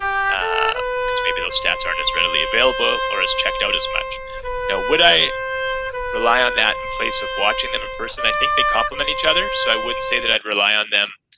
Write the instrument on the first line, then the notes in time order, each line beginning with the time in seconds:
oboe
0.00 G4
0.40 A4
0.74 B4
1.48 C5
4.43 B4
5.19 C5
5.93 B4
6.64 C5
8.16 D5
8.91 C5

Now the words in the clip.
because um, maybe those stats aren't as readily available or as checked out as much. Now, would I rely on that in place of watching them in person. I think they complement each other, so I wouldn't say that I'd rely on them